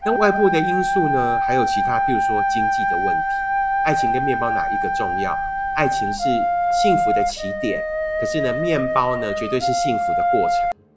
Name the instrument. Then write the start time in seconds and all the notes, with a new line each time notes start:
flute
0.00 G5
6.18 F5
7.36 D#5
9.59 F5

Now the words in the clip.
那外部的因素呢？还有其他，譬如说经济的问题。爱情跟面包哪一个重要？爱情是幸福的起点，可是呢，面包呢，绝对是幸福的过程。